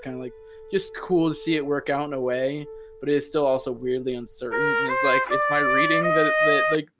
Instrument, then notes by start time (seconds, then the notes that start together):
trumpet
0.00 A4
4.50 A#4
4.88 C5
5.29 D5
6.02 D#5